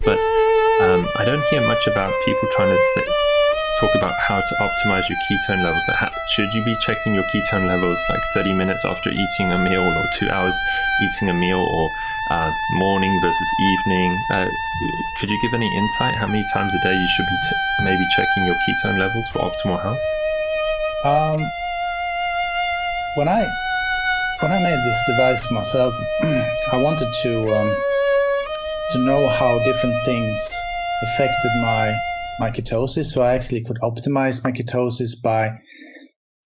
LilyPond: \new Staff \with { instrumentName = "violin" } { \time 4/4 \tempo 4 = 59 a'4 d''4 c''4 d''8 dis''8 | f''4 g''4 e''2~ | e''4 f''4 g''4 a''4~ | a''2. ais''4 |
g''2. dis''4~ | dis''4 f''2 fis''4 | f''4 dis''2 cis''4 | dis''2 f''2 | }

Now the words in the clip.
But um, I don't hear much about people trying to say, talk about how to optimize your ketone levels. Like how, should you be checking your ketone levels like 30 minutes after eating a meal or two hours eating a meal or uh, morning versus evening? Uh, could you give any insight how many times a day you should be t- maybe checking your ketone levels for optimal health? Um, when I when I made this device myself, I wanted to um, to know how different things affected my my ketosis. So I actually could optimize my ketosis by